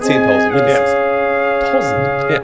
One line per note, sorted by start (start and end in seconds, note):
0.00 0.51 C4
0.00 2.42 G#4
0.00 0.51 D#5
0.00 0.50 G#5
0.50 1.96 C#4
0.50 2.43 C#5
0.50 2.43 F5
1.96 2.43 C#3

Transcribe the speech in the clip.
10.000, mindestens. 1000. Ja.